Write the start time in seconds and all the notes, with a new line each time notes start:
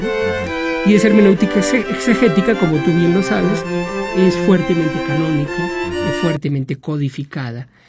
0.00 A3 A4 C5 F#5
0.45 E4 B4 G5
0.90 A3 A4 C5
1.35 B3 D4 G4 D5
1.81 C4 E5
2.52 D4 F5
2.72 C3 E4 C5 G5
2.97 F4
3.20 G4
3.39 E3
3.63 F3 F4 A5
3.84 G3 G4
4.06 A3 F4
4.33 F3
4.53 C4 E4 G5
5.46 F4 A5
5.69 E4
5.91 D4 D5 A#5